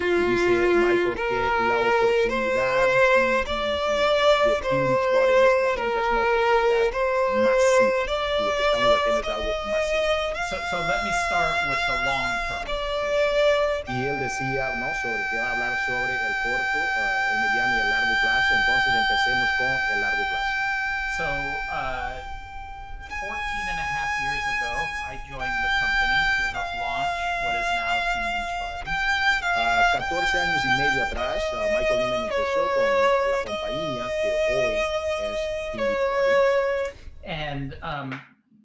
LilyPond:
\new Staff \with { instrumentName = "violin" } { \time 4/4 \tempo 4 = 52 f'4 ais'4 c''4 d''4 | c''4 ais'4 c''4 d''4 | dis''4 f''2 d''4 | g''1~ |
g''1 | gis''2 g''4 f''4~ | f''4 g''8 f''8 g''4 dis''4 | cis''4 dis''2 cis''4 | }